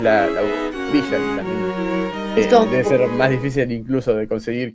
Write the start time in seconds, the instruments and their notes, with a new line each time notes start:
0.00 cello C#4, viola E4, violin G#4 E5
0.39 cello B3, viola D#4
0.70 cello A#3, viola C#4, violin F#4 F#5
1.07 cello G#3, violin G#4
1.40 cello F#3, viola F#4, violin A#4 C#5
1.77 viola E4
2.09 cello G3, viola D#4, violin D#5
2.63 violin C#5
2.81 cello G#3, violin G#4 B4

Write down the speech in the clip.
la, la bombilla, que también eh, debe ser más difícil incluso de conseguir